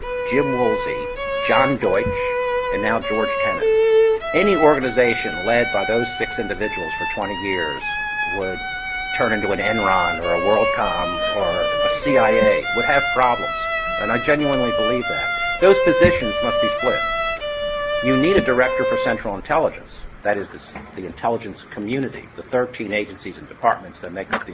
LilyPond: \new Staff \with { instrumentName = "violin" } { \time 4/4 \tempo 4 = 100 b'2 cis''4 b'4~ | b'4 cis''4 a'4 e''4 | fis''2. a''4 | ais''4 gis''4 fis''2 |
f''4 cis''4 dis''4 d''4 | c''4 f''4 e''2 | d''4 f''4 c''4 d''4 | e''4 d''2 c''4 | }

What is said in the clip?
Jim Woolsey, John Deutsch, and now George Tenet. Any organization led by those six individuals for 20 years would turn into an Enron or a WorldCom or a CIA, would have problems. And I genuinely believe that. Those positions must be split. You need a director for Central Intelligence. That is the, the, intelligence community, the 13 agencies and departments that make up the